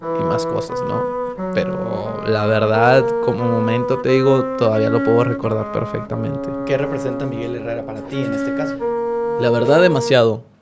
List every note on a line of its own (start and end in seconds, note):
0.01 0.67 E3
0.67 1.35 B3
1.36 2.03 F#3
2.03 2.71 G#3
2.72 3.37 A#3
3.37 4.04 B3
4.06 4.71 C4
4.71 5.38 C#4
5.41 6.07 G#3
6.07 8.10 C#3
8.10 8.78 C#4
8.79 10.13 A#3